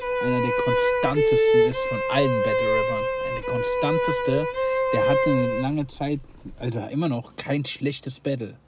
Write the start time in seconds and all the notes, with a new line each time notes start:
0.00 B4
1.15 A4
1.71 C5
3.42 B4
4.53 C5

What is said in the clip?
einer der konstantesten ist von allen Battle Rappern. Einer der konstanteste. Der hatte eine lange Zeit, also immer noch kein schlechtes Battle.